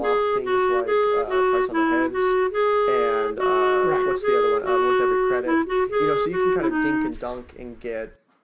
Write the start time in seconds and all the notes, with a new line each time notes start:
0.00 G#4
0.43 F#4
0.84 G#4
1.27 F#4
1.70 E4
2.10 F#4
2.50 G#4
3.37 F#4
4.20 G#4
4.62 F#4
5.43 E4
5.66 F#4
5.89 G#4
6.29 F#4
6.60 E4
6.69 D#4